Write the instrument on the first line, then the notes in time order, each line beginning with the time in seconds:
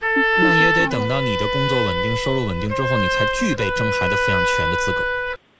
oboe
0.01 A4
0.90 B4
2.69 C5
3.57 B4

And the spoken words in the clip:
那也得等到你的工作稳定、收入稳定之后，你才具备争孩子抚养权的资格。